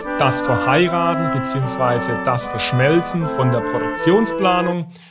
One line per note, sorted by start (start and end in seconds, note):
0.00 0.81 B3
0.00 0.81 D4
0.00 0.43 G4
0.00 0.79 D5
0.43 0.82 F4
0.79 1.60 C4
0.79 2.39 C4
0.79 1.61 E4
0.79 1.58 E5
1.60 2.39 F#3
1.60 2.39 A4
1.60 3.18 D5
2.39 3.18 G#3
2.39 3.19 B3
2.39 3.18 B4
3.19 3.95 A3
3.19 3.57 C4
3.19 3.56 E4
3.19 3.98 C5
3.56 3.97 D4
3.56 4.35 A4
3.95 4.73 E3
3.95 4.73 E4
3.95 4.73 B4
4.37 4.73 G#4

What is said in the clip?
das Verheiraten beziehungsweise das Verschmelzen von der Produktionsplanung